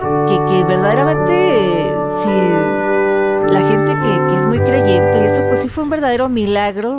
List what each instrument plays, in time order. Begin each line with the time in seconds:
0.00 tuba D3, trombone F#4, horn A4, trumpet D5
1.16 tuba F#3, trombone D4
2.26 tuba G3, trumpet B4
2.84 horn G4
3.42 tuba D3, trumpet A4
3.98 trombone C4, horn F#4
4.54 tuba G2, trombone B3, horn D4, trumpet G4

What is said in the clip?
que, que verdaderamente, si la gente que, que es muy creyente y eso, pues sí fue un verdadero milagro,